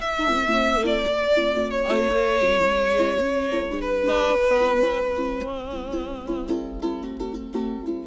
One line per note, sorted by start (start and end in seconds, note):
0.00 0.85 E5
0.86 1.70 D5
1.70 3.81 C#5
3.81 5.50 B4